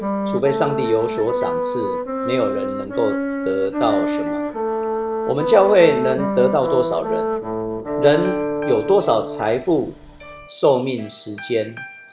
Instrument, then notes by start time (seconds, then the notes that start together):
bassoon
0.00 G3
0.42 A3
1.24 B3
2.05 C4
2.88 C#4
3.72 D4
4.53 A3
5.36 B3
5.76 A3
6.15 G3
6.61 E3
7.02 A3
7.40 A2
7.83 D3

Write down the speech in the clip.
除非上帝有所赏赐，没有人能够得到什么。我们教会能得到多少人？人有多少财富、寿命、时间？